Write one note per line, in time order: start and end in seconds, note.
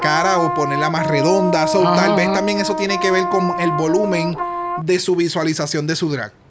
0.00 0.95 F4
0.95 2.88 D#4
2.88 3.84 F4
3.84 4.33 D#4
4.37 4.82 F4